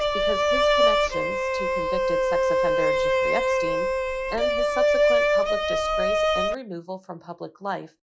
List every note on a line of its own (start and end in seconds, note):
0.00 1.09 D5
1.10 4.37 C5
4.38 5.45 D5
5.45 6.54 D#5